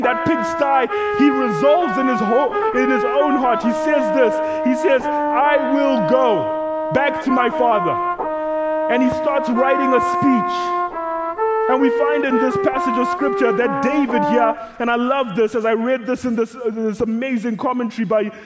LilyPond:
\new Staff \with { instrumentName = "trombone" } { \time 4/4 \tempo 4 = 132 e'2 gis'2 | fis'4. gis'16 a'16 gis'4 fis'8 e'8 | dis'2. d'4 | dis'1 |
f'8 dis'8 f'4 dis'2~ | dis'4 f'2. | e'4 a'4 ais'4 a'8 g'8 | f'4 g'4 cis'4 d'4 | }